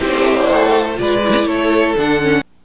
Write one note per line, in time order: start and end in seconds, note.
0.00 0.47 C4
0.00 0.95 E4
0.00 0.48 G4
0.00 0.99 C5
0.49 1.00 A3
0.49 0.98 A4
0.95 1.45 G#3
0.95 1.20 F4
0.95 1.46 B4
0.95 1.46 D5
1.24 1.96 E4
1.45 1.94 A3
1.45 2.42 A4
1.45 1.95 C#5
1.96 2.42 D3
1.96 2.20 D4
1.96 2.42 F#5
2.20 2.42 C#4